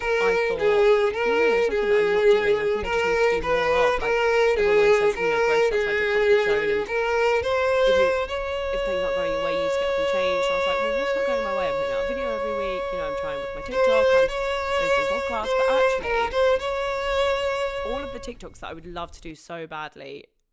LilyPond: \new Staff \with { instrumentName = "violin" } { \time 4/4 \tempo 4 = 105 ais'4 gis'4 ais'4 gis'4~ | gis'4 ais'4 b'4 ais'4 | gis'4 ais'4 gis'2 | ais'4 c''4. cis''4.~ |
cis''1~ | cis''1 | c''4 cis''2 c''4 | ais'8 c''8 cis''2. | }